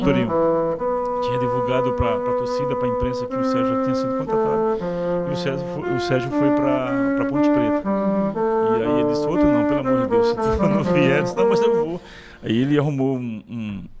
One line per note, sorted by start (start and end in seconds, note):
0.00 0.25 F#3
0.26 0.77 E3
0.77 3.28 B3
3.28 4.26 C4
4.26 4.76 A3
4.79 5.80 F3
5.80 6.30 F4
6.30 6.80 D4
6.83 7.32 C#4
7.32 7.82 D4
7.83 8.33 G3
8.33 8.81 A3
8.81 9.32 D3
9.32 9.83 D4
9.83 10.08 C4
10.09 10.34 A#3
10.36 10.57 A3
10.57 10.82 G3
10.83 11.33 F3
11.35 11.85 A#3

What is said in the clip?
o Torinho. Tinha divulgado para a torcida, para a imprensa, que o Sérgio já tinha sido contratado. E o Sérgio foi, o Sérgio foi para Ponte Preta. Uhum. E aí ele disse, outro não, pelo amor de Deus, se tu não vier, disse, não, mas eu vou. Aí ele arrumou um, um,